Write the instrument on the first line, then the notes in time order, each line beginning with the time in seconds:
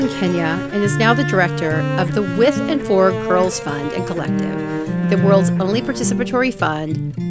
cello
0.00 C#4
0.69 F4
1.40 A#3
1.71 C4
2.09 C#4
2.80 A3
3.46 A#3
4.18 D#3
4.86 F3
5.59 A#2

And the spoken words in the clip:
in Kenya and is now the director of the With and For Girls Fund and Collective the world's only participatory fund